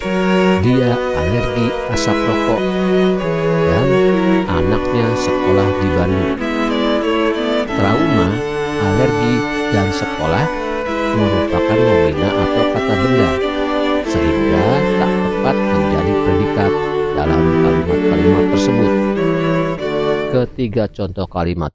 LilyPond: <<
  \new Staff \with { instrumentName = "violin" } { \time 4/4 \tempo 4 = 94 cis''4 dis''2 e''4 | dis''4 cis''2 b'4~ | b'2 e''8 d''8 cis''8 d''8 | e''4 fis''2.~ |
fis''4 e''8 d''8 c''4 d''4 | e''4 d''4 c''2 | b'4 a'2 g'4 | a'4 b'4 cis''4 d''4 | }
  \new Staff \with { instrumentName = "violin" } { \time 4/4 ais'4 b'2.~ | b'2 ais'4 fis'4~ | fis'2 e'2 | a'1 |
b'2 a'4 g'4~ | g'2 a'2~ | a'8 g'4. fis'4 e'4 | d'2 e'4 fis'4 | }
  \new Staff \with { instrumentName = "viola" } { \time 4/4 fis'2. e'4 | fis'4 gis'4 fis'8 e'8 d'4~ | d'4. cis'8 b4 a8 b8 | cis'4 d'2.~ |
d'4 e'2 d'4 | c'4 d'4 e'4 d'4~ | d'2. b4 | a4 g2 a4 | }
  \new Staff \with { instrumentName = "cello" } { \time 4/4 fis4 b4 ais4 gis4 | fis4 e4 fis4 b,4~ | b,4 b8 a8 gis4 a4 | a,4 d2 d'8 cis'8 |
b8 a8 gis4 a4 b4 | c'4 b4 a8 g8 fis4 | g4 d2 e4 | fis4 g4 e4 d4 | }
>>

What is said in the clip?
Dia alergi asap rokok dan anaknya sekolah di Bandung. Trauma, alergi, dan sekolah merupakan nomina atau kata benda, sehingga tak tepat menjadi predikat dalam kalimat-kalimat tersebut. Ketiga contoh kalimat